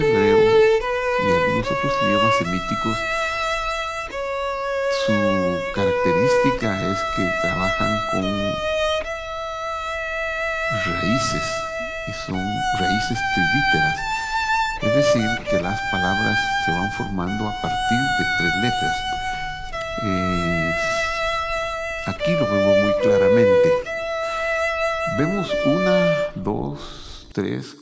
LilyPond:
\new Staff \with { instrumentName = "violin" } { \time 4/4 \tempo 4 = 73 a'4 b'4 cis''4 e''4~ | e''4 cis''2 b'4 | e''2 dis''4 e''4~ | e''2. fis''4 |
g''4 a''4 d''8 fis''16 d''16 g''4~ | g''4 fis''2. | e''2. d''4 | b'4 e''2 d''4 | }